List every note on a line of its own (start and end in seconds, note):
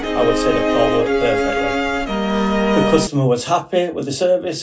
0.00 1.06 C4
0.00 1.04 D#4
0.00 2.03 G#4
0.00 1.04 D#5
1.04 2.05 C#4
1.04 2.08 C#4
1.04 2.05 F5
2.05 3.07 G3
2.05 3.07 A#3
2.05 3.07 A#4
2.05 3.07 D#5